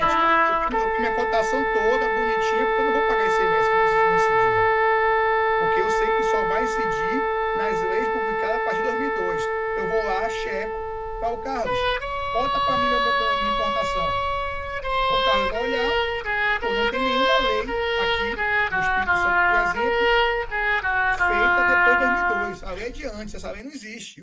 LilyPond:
\new Staff \with { instrumentName = "oboe" } { \time 4/4 \tempo 4 = 85 e'4 a'2.~ | a'1~ | a'1~ | a'1~ |
a'8 b'8 cis''2.~ | cis''4 c''4 ais'4 gis'8 ais'8 | c''4 ais'4 gis'8 fis'8 f'4 | ais'4 gis'8 fis'8 f'2 | }